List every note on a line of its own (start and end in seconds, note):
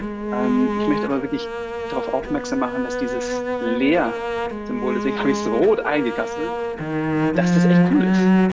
0.00 1.10 G#3
1.10 2.23 A#3
2.25 3.94 B3
3.94 4.50 A#3
4.50 5.63 G#3
5.64 6.78 A#3
6.79 7.34 D#3
7.34 7.90 F3
7.93 8.50 F#3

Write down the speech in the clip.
Ähm, ich möchte aber wirklich darauf aufmerksam machen, dass dieses Leer-Symbol, deswegen habe ich es rot eingekastelt, dass das echt cool ist